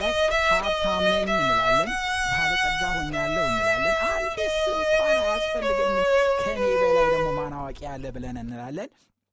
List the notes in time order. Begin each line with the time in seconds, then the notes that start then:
0.00 D#5
0.30 E5
0.63 D#5
1.27 E5
1.86 F#5
3.12 E5
4.36 D#5
5.61 C#5
6.55 B4